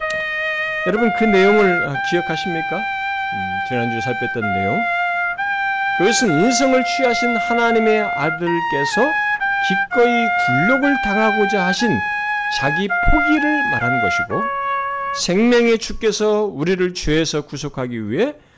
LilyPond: \new Staff \with { instrumentName = "trumpet" } { \time 4/4 \tempo 4 = 126 dis''2 f''2 | g''1~ | g''4~ g''16 f''2 g''8.~ | g''4~ g''16 f''2~ f''8.~ |
f''4.~ f''16 ais''4 gis''4 g''16~ | g''8. f''2 g''4~ g''16~ | g''8. gis''2~ gis''16 f''4 | gis''4 f''4 cis''2 | }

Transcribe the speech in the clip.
여러분 그 내용을 아, 기억하십니까? 음, 지난주 살폈던 내용. 그것은 인성을 취하신 하나님의 아들께서 기꺼이 굴욕을 당하고자 하신 자기 포기를 말한 것이고 생명의 주께서 우리를 죄에서 구속하기 위해